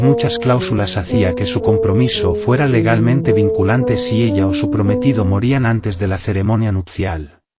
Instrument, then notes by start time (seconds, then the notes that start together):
tuba
0.00 A#3
0.54 F#3
1.09 B3
1.59 A3
2.13 G#3
2.71 E3
3.23 A3
3.78 B3
4.27 D4
4.85 B3